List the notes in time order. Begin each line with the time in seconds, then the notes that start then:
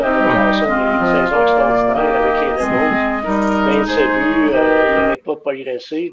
0.00 C4 D#4 G4 D#5
0.35 G3
0.65 G#3 C4 F4
0.99 F3
1.30 A#3 D5
1.62 A#2
1.94 D#3 G4 D#5
2.58 G#3 C4 G#4
3.22 G3 D#4 A#4
3.86 G#3 G#4 C5
4.19 C#5
4.52 D#3 G4 D#5
4.86 C#4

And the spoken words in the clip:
Euh, Dawson a eu une saison extraordinaire avec les Devils. 27 buts, il n'arrête pas de progresser.